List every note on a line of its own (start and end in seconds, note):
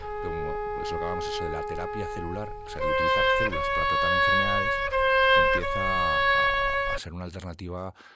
0.00 2.79 G#4
2.79 3.49 C5
3.51 4.91 C#5
4.91 5.61 C5
5.61 6.98 C#5